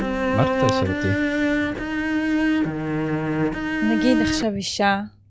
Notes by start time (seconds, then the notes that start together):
0.00 C4
0.86 D4
1.78 D#4
2.65 D#3
3.53 D#4